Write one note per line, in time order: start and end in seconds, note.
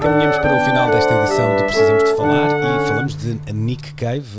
0.00 0.22 D4
0.00 0.42 A4
0.00 0.87 D5
0.00 0.44 F#5
0.22 0.43 C#4
0.42 0.85 B3
0.42 1.72 D4
0.42 0.87 G5
0.85 1.27 A3
0.85 1.33 C5
0.85 1.30 F#5
1.27 1.70 G3
1.27 2.17 E5
1.34 1.73 B4
1.73 2.17 A3
1.73 2.17 C#4
1.73 3.03 A4
2.17 3.08 D3
2.17 2.60 D4
2.17 3.10 F#5
2.60 3.03 C#4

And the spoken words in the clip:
Caminhamos para o final desta edição de Precisamos de Falar e falamos de Nick Cave,